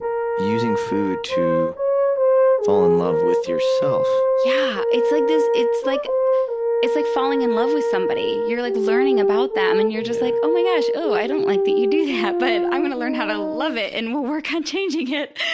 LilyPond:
\new Staff \with { instrumentName = "horn" } { \time 4/4 \tempo 4 = 139 ais'2. c''4 | cis''4 c''4 gis'4 ais'4 | c''2. ais'4~ | ais'4. c''16 d''16 c''4 ais'4~ |
ais'1 | g'2 a'4 ais'4~ | ais'4. gis'8 g'2 | f'2 dis'2 | }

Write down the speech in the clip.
using food to fall in love with yourself. Yeah. It's like this, it's like it's like falling in love with somebody. You're like learning about them and you're just yeah. like, oh my gosh, oh, I don't like that you do that, but I'm going to learn how to love it and we'll work on changing it.